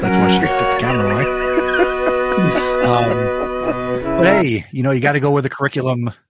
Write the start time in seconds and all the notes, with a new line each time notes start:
0.00 F#3 C#4 A#4 F#5
0.41 A#3 F#4 C#5
0.80 B3 B4 D#5
3.60 B2
4.01 C#3 E4 E5
4.25 A#4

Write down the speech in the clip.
That's why she took the camera away. um, but hey, you know, you got to go where the curriculum